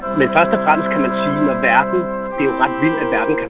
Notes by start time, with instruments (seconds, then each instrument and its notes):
0.00 bassoon C3, clarinet G3, oboe E4, flute C5
2.30 bassoon C4, clarinet E4, oboe G4
2.90 bassoon A#3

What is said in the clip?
Men først og fremmest kan man sige, når verden, det er jo ret vildt, at verden kan